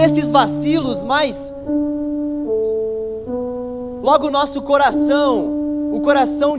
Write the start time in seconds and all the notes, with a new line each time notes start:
0.00 D4
0.83 C#4
1.65 D4
2.45 A3
3.26 B3
4.05 C#4
4.91 D4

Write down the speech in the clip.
esses vacilos, mas logo o nosso coração, o coração